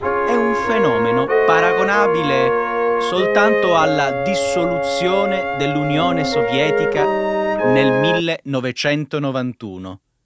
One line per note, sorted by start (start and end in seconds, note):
0.00 0.66 C#4
0.00 1.27 F4
0.00 0.63 G#4
0.00 1.27 C#5
0.64 1.28 A#3
0.64 1.26 A#4
1.26 1.91 A3
1.26 1.90 F#4
1.26 1.89 C5
1.26 1.91 D#5
1.90 3.14 A#3
1.90 3.15 F4
1.90 3.16 A#4
1.90 3.15 C#5
3.14 3.77 G#3
3.14 6.31 G#4
3.14 3.79 C5
3.14 3.78 D#5
3.78 5.99 C#4
3.78 7.58 C#5
3.78 6.94 F5
6.01 6.32 C4
6.31 6.62 A#3
6.31 6.94 A#4
6.62 6.93 G#3
6.93 7.57 G3
6.93 8.20 D#4
6.93 7.57 A#5
7.57 8.20 G#3
7.57 8.20 C5
7.57 8.20 G#5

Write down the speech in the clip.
è un fenomeno paragonabile soltanto alla dissoluzione dell'Unione Sovietica nel 1991.